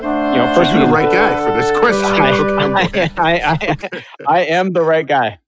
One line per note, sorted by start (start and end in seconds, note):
0.00 0.92 A3
0.00 0.93 D4
0.00 0.93 C5
0.00 1.86 F#5
0.95 1.87 D3
0.95 1.87 A4
0.95 1.42 B4
1.43 1.89 A4
1.86 2.80 G3
1.86 2.79 G4
1.86 2.82 B4
1.86 2.78 D5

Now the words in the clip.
you know, So first you're the right at- guy for this question. I, okay, I. I, I, I am the right guy.